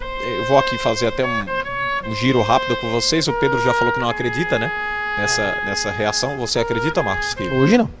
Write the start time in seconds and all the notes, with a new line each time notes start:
0.00 C5
1.21 C#5
1.46 C5
1.63 C#5
2.02 C5
3.27 A#4
4.07 G#4
6.54 A#4
6.94 G#4
7.36 C5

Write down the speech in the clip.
eu vou aqui fazer até um, um giro rápido com vocês. O Pedro já falou que não acredita, né? Nessa, nessa reação. Você acredita, Marcos? Que Hoje não.